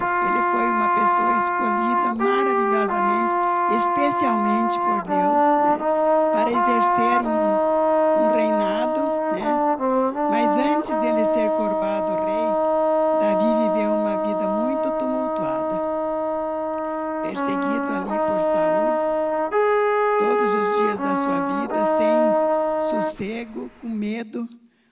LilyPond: \new Staff \with { instrumentName = "trombone" } { \time 4/4 \tempo 4 = 83 f'2. g'4 | f'2. d'4 | dis'4 f'4 dis'2~ | dis'4 d'8 c'8 d'4 dis'4~ |
dis'1~ | dis'1 | cis'4 dis'2 gis'4~ | gis'4 cis'4 dis'2 | }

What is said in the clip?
ele foi uma pessoa escolhida maravilhosamente, especialmente por Deus, né, para exercer um, um reinado, né? Mas antes dele ser coroado rei, Davi viveu uma vida muito tumultuada. Perseguido ali por Saul, todos os dias da sua vida, sem sossego, com medo.